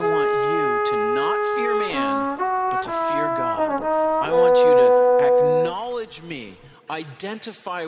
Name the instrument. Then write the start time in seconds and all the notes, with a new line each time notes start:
trombone
0.00 G#4
1.92 C#4
2.38 F#4
2.86 E4
3.57 D#4
3.68 C#4
3.80 D#4
4.29 B3